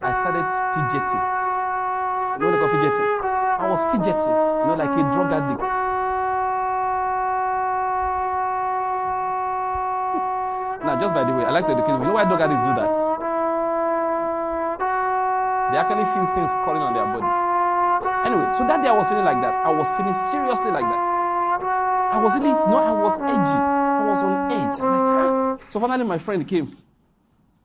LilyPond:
\new Staff \with { instrumentName = "trombone" } { \time 4/4 \tempo 4 = 75 fis'2. gis'4 | fis'8 e'8 dis'4 cis'4 fis'4~ | fis'1~ | fis'4. e'4 dis'8 e'8 fis'8 |
dis'8 e'2 fis'4.~ | fis'4. f'4 fis'4.~ | fis'2 f'4 fis'4 | dis'4 cis'2 c'4 | }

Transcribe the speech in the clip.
I started fidgeting. You know what they call fidgeting? I was fidgeting, you know, like a drug addict. now, just by the way, I like to educate you. You know why drug addicts do that? They actually feel things crawling on their body. Anyway, so that day I was feeling like that. I was feeling seriously like that. I was really, no, I was edgy. I was on edge. I'm like, huh? So finally my friend came.